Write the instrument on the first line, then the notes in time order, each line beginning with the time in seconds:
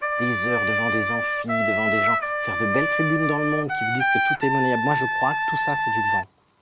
trumpet
0.01 D5
1.48 E5
2.21 D5
3.68 F#5
4.00 G5
4.41 A5